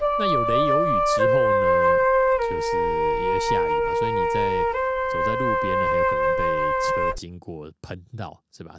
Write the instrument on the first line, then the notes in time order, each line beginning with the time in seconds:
flute
0.00 D5
1.18 C5
2.38 A#4
4.73 C5